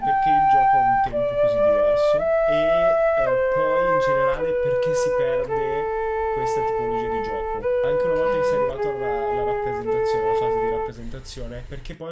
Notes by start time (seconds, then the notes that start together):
0.00 G5
1.12 D5
2.18 E5
3.26 C5
4.37 B4
5.47 A4
7.62 B4
8.74 G#4
9.84 A4